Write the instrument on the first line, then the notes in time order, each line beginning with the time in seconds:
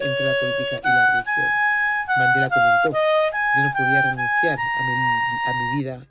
clarinet
0.00 C#5
0.83 F#5
1.25 G#5
2.07 F#5
2.49 F5
2.91 D#5
3.32 G#5
3.73 G5
4.16 G#5
4.56 A#5